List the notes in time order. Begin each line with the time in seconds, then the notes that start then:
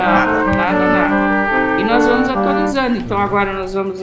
0.00 G3 D#4 G4 C5
0.24 A3 F#4
0.44 G3 G4
0.65 F#3 D4 A4 D5
1.07 G3 G4 C5
1.28 A#4
1.47 C3 D#4 A4
1.87 D3 D4 F#4
2.09 C4
2.31 G3 A#3 D4 G4